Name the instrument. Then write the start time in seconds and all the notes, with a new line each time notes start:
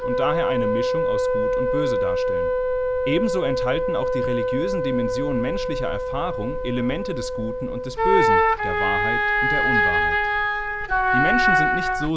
oboe
0.00 B4
7.97 A4
8.57 G#4
10.88 F#4